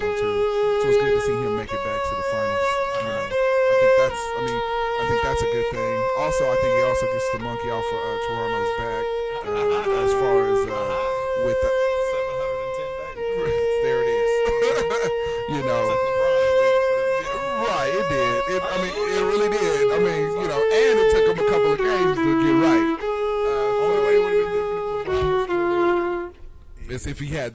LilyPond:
\new Staff \with { instrumentName = "violin" } { \time 4/4 \tempo 4 = 73 gis'2 cis''2 | c''4 ais'2 c''4~ | c''4 ais'2~ ais'8 gis'8 | g'4 c''2. |
ais'2. c''4~ | c''4 cis''2 gis'4~ | gis'4 a'4 gis'8 fis'8 e'4 | gis'2~ gis'8 fis'8 f'4 | }